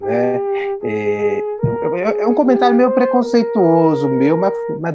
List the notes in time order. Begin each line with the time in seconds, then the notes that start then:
0.01 G4
0.80 G#4
1.58 A#4
2.01 G#4
2.44 G4
2.83 C5
3.21 A#4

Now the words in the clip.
né? É, é um comentário meio preconceituoso, meu, mas, mas